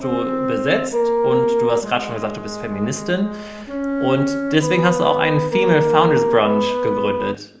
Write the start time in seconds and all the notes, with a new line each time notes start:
0.00 C4
0.91 A#3
1.82 G#3
3.66 C#4
4.59 B3
5.50 A#3
6.42 B3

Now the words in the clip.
du besetzt und du hast gerade schon gesagt, du bist Feministin. Und deswegen hast du auch einen Female Founders Brunch gegründet.